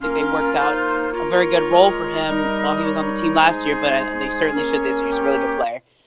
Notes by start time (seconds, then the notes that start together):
0.00 A#3 C#4 F4 A#4
0.56 D#4 C5
1.11 F4 A#4 C#5
1.69 G#3
2.25 G3 D#4 D#5
2.83 C#5
3.40 G#3 G#4 C5
4.49 A#3 C#4
4.55 C#5
5.10 G4